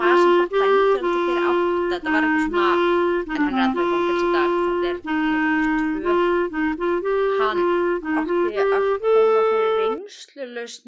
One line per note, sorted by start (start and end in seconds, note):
0.00 0.48 F4
0.50 0.99 G4
0.99 1.99 F4
2.02 2.50 D#4
2.50 3.25 F4
3.26 3.36 D#4
3.36 3.49 D4
3.49 3.74 C4
3.74 4.99 F4
5.04 6.01 D#4
6.01 6.49 F4
6.49 6.74 D#4
6.77 7.01 F4
7.01 7.50 G4
7.50 8.00 F4
8.00 8.25 D#4
8.25 8.50 F4
8.53 9.00 G4
9.00 9.98 A4